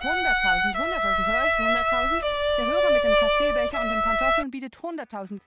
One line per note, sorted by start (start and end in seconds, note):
0.00 0.74 F#5
0.74 2.22 E5
2.22 3.70 D5
3.73 4.43 E5